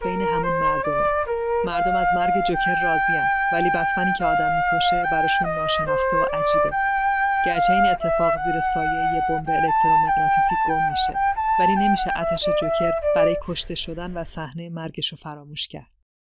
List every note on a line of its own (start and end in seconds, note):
0.01 0.43 A#4
0.43 0.83 C5
0.83 1.25 D5
1.26 1.68 A#4
1.70 2.52 F5
2.52 4.19 G5
4.19 5.03 F5
5.03 5.44 G5
5.44 5.86 D#5
5.86 6.27 C5
6.27 6.69 D5
6.70 7.54 G5
7.54 7.96 F5
7.99 8.36 E5
8.36 9.41 F#5
9.46 9.67 G5
9.67 10.07 A5
10.07 10.48 G5
10.48 10.69 A5
10.69 10.90 G5
10.90 11.11 F#5
11.13 11.34 G5
11.36 11.75 A5
11.75 11.96 G5
11.96 12.06 F#5
12.07 12.17 G5
12.18 12.39 E5
12.42 12.61 D5
12.61 13.02 E5
13.02 13.44 D5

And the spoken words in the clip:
بین همون مردمه. مردم از مرگ جوکر راضیان ولی بتمنی که آدم می‌کشه براشون ناشناخته و عجیبه. گرچه این اتفاق زیر سایه یه بمب الکترومغناطیسی گم میشه ولی نمیشه آتش جوکر برای کشته شدن و صحنه مرگش رو فراموش کرد.